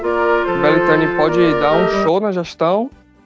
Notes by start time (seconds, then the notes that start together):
0.00 A#3 F4 A#4 D5
0.44 F3 A4 C5
1.26 A#3 A#4 D5
1.68 A3 G4 D#5
1.91 G3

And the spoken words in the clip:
O Belitani pode dar um show na gestão,